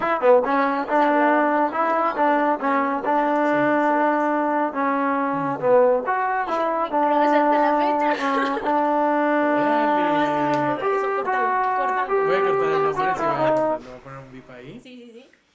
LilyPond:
\new Staff \with { instrumentName = "trombone" } { \time 4/4 \tempo 4 = 139 e'8 b8 cis'4 d'2 | e'4 d'4 cis'4 d'4~ | d'2. cis'4~ | cis'4 b4 fis'4 e'4 |
d'2. cis'4 | d'1~ | d'4 g'4 fis'2 | g'2 fis'8 e'8 dis'4 | }